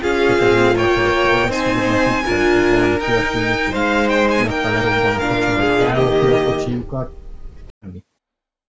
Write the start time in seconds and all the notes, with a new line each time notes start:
0.00 C#4 F4 G#4 F5
0.38 C4
0.75 A#3 C#5 G5
1.48 C4 D#4 C5 G#5
2.24 D4 F4 A#4
2.99 D#4 G5
3.70 G#3 C5 F5
4.09 G5
4.30 G#5
4.46 A#3 A#4 G5
5.19 A#2 D4 F5
5.59 G#4
5.91 D#3 A#3 G4 D#5